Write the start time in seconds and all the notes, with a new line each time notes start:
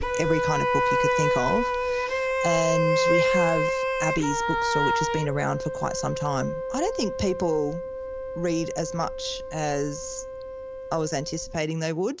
0.01 B4
2.08 C5
4.22 A#4
5.25 C5